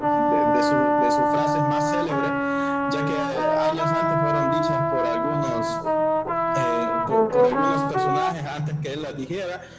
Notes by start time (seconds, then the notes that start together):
0.00 D4
2.10 C#4
3.36 D#4
3.76 E4
5.84 D#4
6.28 E4
7.09 A3
7.30 B3
7.53 C#4
7.93 F#4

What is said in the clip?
de, de, su, de sus frases más célebres, ya que años antes fueron dichas por algunos eh, por, algunos personajes antes que él las dijera.